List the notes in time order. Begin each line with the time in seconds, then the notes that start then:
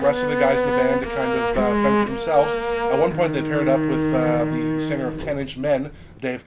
0.00 B3
1.03 A#3
1.57 G#3
2.07 A#3
3.12 D#3